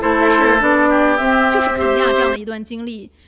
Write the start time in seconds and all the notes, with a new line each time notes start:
0.00 A3 E4 A4 C5
0.59 B3 D4 D5
0.89 G4
1.17 C4 E5
1.77 G4 C5